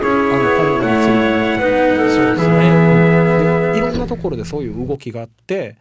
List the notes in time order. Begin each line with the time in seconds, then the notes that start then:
0.00 C#4 E4 G#4 C#5
0.40 B3
0.80 A3 C#5 F#5
1.58 B3 D#4 B4
1.97 A4
2.36 E3 B3 G#4 E5